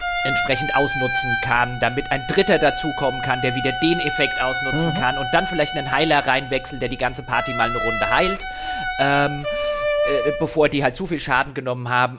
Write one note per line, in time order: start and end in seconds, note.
0.00 0.50 F5
0.50 1.55 G5
1.56 7.33 F#5
7.33 8.38 E5
8.40 9.44 F#5
9.44 10.49 D5